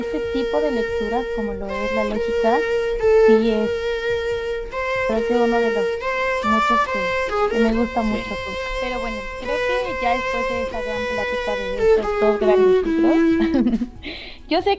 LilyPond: \new Staff \with { instrumentName = "viola" } { \time 4/4 \tempo 4 = 140 ais'1 | c''4 ais'2 a'4 | ais'2. c''4 | ais'2 c''4 d''4 |
c''4 gis'8 ais'8 c''2~ | c''2 b'4 c''4~ | c''4 b'2~ b'8 a'8 | gis'4 fis'4 e'2 | }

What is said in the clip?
este tipo de lecturas, como lo es la lógica, sí es, creo que uno de los muchos que, me gusta mucho. Pero bueno, creo que ya después de esta gran plática de estos dos grandes libros, yo sé